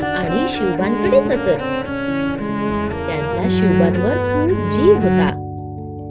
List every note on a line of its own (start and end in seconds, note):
0.00 0.26 D4
0.27 0.53 C4
0.54 0.78 A#3
0.78 1.30 G#3
1.35 1.59 A#3
1.59 1.85 C4
1.85 2.38 C#4
2.38 2.91 G#3
2.91 3.42 A#3
3.42 3.94 F#3
3.96 4.49 B3
4.50 5.01 G#3
5.01 5.28 F#3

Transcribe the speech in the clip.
आणि शिवबांकडेच असत. त्यांचा शिवबांवर खूप जीव होता.